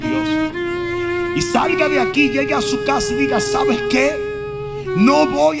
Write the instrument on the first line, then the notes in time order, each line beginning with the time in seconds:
violin
0.01 D#4
0.53 F4
1.61 F#4
2.15 G#4
4.84 F#4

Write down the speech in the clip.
Dios. Y salga de aquí, llegue a su casa y diga, ¿sabes qué? No voy